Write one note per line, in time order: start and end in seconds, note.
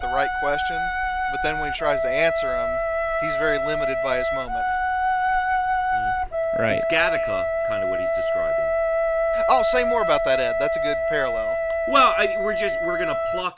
0.00 1.77 F#5
1.78 4.46 E5
4.46 6.25 F#5
6.30 13.43 E5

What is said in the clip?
the right question, but then when he tries to answer them, he's very limited by his moment. Hmm. Right. It's Gattaca, kind of what he's describing. Oh, say more about that, Ed. That's a good parallel. Well, I, we're just we're gonna pluck